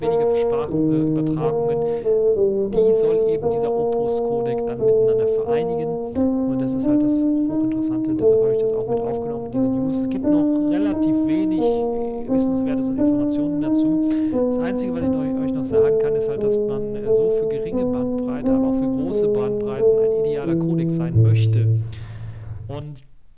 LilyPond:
\new Staff \with { instrumentName = "tuba" } { \time 4/4 \tempo 4 = 88 ais4 dis4 ais4 a8 g8 | a4 ais2 a4 | ais4 c'4 d'4 dis'4 | a4 ais4 c'4 d'4 |
dis'4 ais4 c'4 d'4 | dis'4 b4 c'4 a4 | gis4 a4 b4 c'4 | gis4 a4 e4 a,4 | }